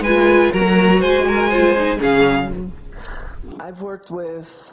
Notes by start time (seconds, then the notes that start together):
0.00 G#3 B4 G#5
0.07 F4
0.52 F#3 F#4 A#4 A#5
1.00 G#3 C5 G#5
1.28 A#4
1.49 F4 C5
1.77 D#4
1.98 C#3 C#4 G#4 F5